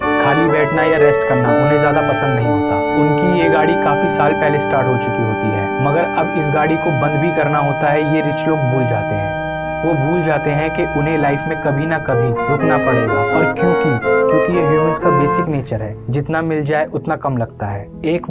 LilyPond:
<<
  \new Staff \with { instrumentName = "trumpet" } { \time 4/4 \tempo 4 = 124 d''4 e''2 fis''4 | g''4 fis''2 g''4~ | g''1~ | g''1~ |
g''1~ | g''1~ | g''4. f''8 dis''4 f''4 | fis''4 f''8 dis''8 cis''4 c''4 | }
  \new Staff \with { instrumentName = "horn" } { \time 4/4 a'4. b'8 cis''4 d''4 | e''8. a'2~ a'16 ais'4~ | ais'1~ | ais'1~ |
ais'1~ | ais'1~ | ais'2 c''8 ais'8 gis'4 | ais'4 c''4 ais'4 a'4 | }
  \new Staff \with { instrumentName = "trombone" } { \time 4/4 fis'4 e'4 a'2~ | a'4 d'2.~ | d'1~ | d'4.~ d'16 dis'2~ dis'16~ |
dis'1~ | dis'1~ | dis'4 g'8 f'8 gis'8 g'8 f'8 dis'8 | cis'4 c'4 cis'8 dis'8 f'4 | }
  \new Staff \with { instrumentName = "tuba" } { \time 4/4 d'4 cis'4 a4 d'4~ | d'8 cis'8 d'4 d4 g4~ | g1~ | g4.~ g16 dis2~ dis16~ |
dis1~ | dis1~ | dis4 ais4 c'4 cis'8 c'8 | ais4 a4 ais4 f4 | }
>>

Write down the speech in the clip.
खाली बैठना या रेस्ट करना उन्हें ज़्यादा पसंद नहीं होता। उनकी ये गाड़ी काफ़ी साल पहले स्टार्ट हो चुकी होती है। मगर अब इस गाड़ी को बंद भी करना होता है, ये रिच लोग भूल जाते हैं। वो भूल जाते हैं कि उन्हें लाइफ में कभी ना कभी रुकना पड़ेगा। और क्योंकि क्योंकि ये ह्यूमंस का बेसिक नेचर है। जितना मिल जाए, उतना कम लगता है। एक